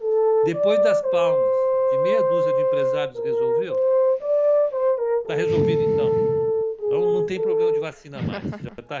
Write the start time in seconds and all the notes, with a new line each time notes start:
0.00 A4
0.52 D5
1.03 C5
3.14 A#4
3.67 C5
4.20 D5
4.71 C5
4.98 A#4
5.25 A4
6.78 G#4
7.35 A4